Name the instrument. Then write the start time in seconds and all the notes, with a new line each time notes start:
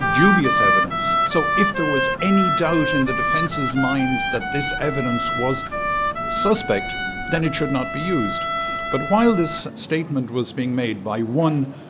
oboe
0.00 G4
0.43 D5
0.90 E5
1.30 D5
1.73 C5
2.18 E5
2.62 C5
3.05 D5
3.50 E5
3.75 F5
3.97 G5
4.40 F#5
4.82 E5
5.70 D5
6.14 E5
6.54 F#5
7.43 E5